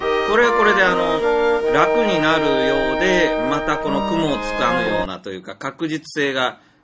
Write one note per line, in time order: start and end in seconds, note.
0.00 0.42 D#3
0.00 0.38 G4
0.00 4.25 A#4
0.00 0.40 D#5
0.40 0.83 A#3
0.40 0.83 F4
0.40 0.81 D5
0.81 1.19 C4
0.81 1.22 D#4
0.81 1.21 D#5
1.19 1.59 A#3
1.19 1.62 D4
1.19 1.61 F5
1.59 2.81 D#3
1.59 4.65 D#4
1.59 3.85 G5
2.82 3.83 D#4
3.85 4.26 G3
3.85 4.26 A#5
4.25 4.66 G#3
4.25 5.06 C5
4.25 5.06 G#5
4.65 5.06 F3
4.65 4.85 F4
4.88 5.06 D#4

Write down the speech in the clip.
これはこれであの楽になるようで、またこの雲をつかむようなというか確実性が